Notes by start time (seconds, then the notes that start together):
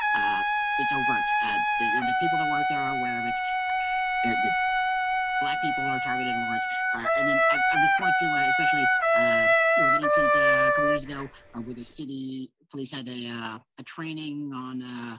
0.00 G#5
2.01 F#5
7.04 E5
7.54 F#5
7.75 G5
8.01 F#5
9.01 E5
10.02 D5